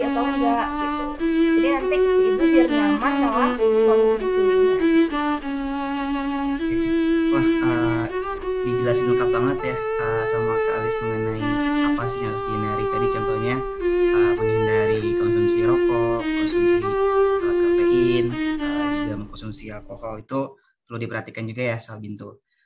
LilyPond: \new Staff \with { instrumentName = "viola" } { \time 4/4 \tempo 4 = 100 cis'4 d'4 e'4 fis'4 | e'8 d'8 cis'8 b8 a4 fis'4 | e'8 d'8 cis'2 e'4~ | e'4. fis'16 g'16 fis'2 |
a'2. d'4 | g'2. f'4 | a'4 f'2 dis'8 f'8 | g'4 f'4. dis'8 d'4 | }